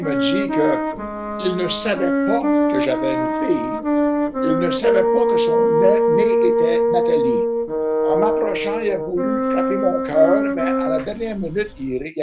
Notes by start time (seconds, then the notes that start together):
0.00 C#4
0.48 D#4
0.97 G#3
1.93 C#4
2.41 D4
2.88 D#4
3.82 D4
4.33 C4
4.81 A#3
7.66 D#3
9.15 C4
10.10 C#4
10.56 C4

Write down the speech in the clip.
me dit que il ne savait pas que j'avais une fille. Il ne savait pas que son nez était Nathalie. En m'approchant, il a voulu frapper mon cœur, mais à la dernière minute, il,